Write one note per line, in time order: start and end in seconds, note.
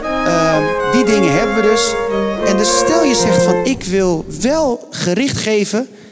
0.00 0.54 C4
0.00 0.52 D#4
0.00 0.52 D#5
0.00 0.79 G#5
0.52 1.07 G#3
0.52 1.57 G#4
0.52 1.05 C5
0.79 1.04 F#5
1.04 1.34 C#4
1.04 2.38 C#5
1.04 2.09 F5
1.34 1.60 C4
1.59 1.86 A#3
1.59 2.37 A#4
1.86 2.09 G#3
2.09 2.35 G3
2.09 2.63 D#5
2.37 2.65 A3
2.37 3.68 F4
2.37 2.90 C5
2.65 3.17 A#3
2.65 3.18 C#5
2.90 3.43 A#4
3.18 3.71 F3
3.18 3.71 C5
3.44 3.70 A4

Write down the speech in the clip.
uh, die dingen hebben we dus. En dus stel je zegt van ik wil wel gericht geven.